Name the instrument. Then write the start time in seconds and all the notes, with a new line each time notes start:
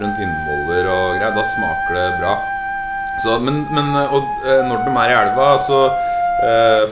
flute
0.00 G5
3.43 G#5
4.55 F#5
5.69 F5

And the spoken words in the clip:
rundt innvoller og greier. Da smaker det bra. Så, men, men og, eh, når de er i elva, så uh,